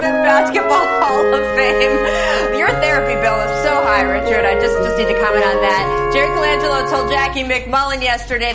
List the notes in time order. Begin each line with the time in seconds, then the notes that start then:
0.00 C4 D#4 D#5 G#5
0.26 F#5
0.53 C#4 E4 G#4 E5
0.77 F#4 A#4
1.04 G#3 G#4 C5 D#5
2.63 C#3 C#5 F5
3.69 C#4
3.95 C4
4.23 A#3 A#4
4.47 G#3
4.74 F#3 D#5
5.01 C5
5.16 A#4
5.26 G#3 G#4 C5
5.52 D#4 C#5
5.77 C#3 F4 G#4